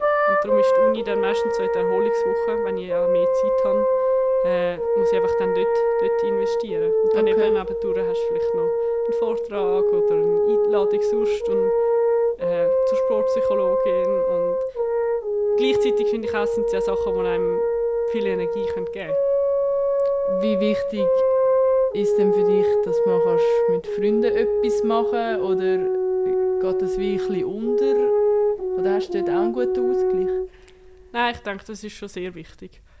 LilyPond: \new Staff \with { instrumentName = "horn" } { \time 4/4 \tempo 4 = 63 d''8 c''8 ais'2 c''4~ | c''4 ais'2 a'4 | ais'2 gis'2 | ais'4 c''2~ c''8 ais'8 |
gis'4 ais'2. | cis''2 c''4 gis'4 | ais'4 gis'4. fis'4.~ | fis'4 gis'4 fis'8 f'8 fis'4 | }